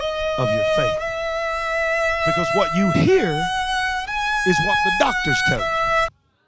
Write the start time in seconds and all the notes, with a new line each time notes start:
0.00 D#5
0.99 E5
3.06 F#5
4.06 G#5
5.06 F#5
5.58 E5